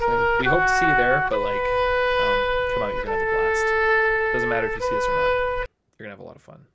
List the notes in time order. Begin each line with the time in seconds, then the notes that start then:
0.00 A#4
0.43 F#4
1.32 B4
3.06 A4
4.79 B4